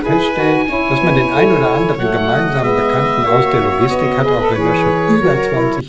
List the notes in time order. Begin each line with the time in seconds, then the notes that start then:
0.00 E4 G#4 B4 G#5
0.33 D#4 F#4
0.67 C#4 E4 C#5
1.00 B3
1.33 A3
1.96 F#3 A3 F#5
2.32 D#5
2.60 G#3 B3 E5
3.23 A#3 F#4 C#5
3.89 B3 D#5
4.21 G#4 B4
4.39 A4
4.53 E3 G#4 C#5
5.20 F#3 F#4 A#4
5.51 E4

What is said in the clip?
feststellt, dass man den ein oder anderen gemeinsamen Bekannten aus der Logistik hat, auch wenn das schon über 20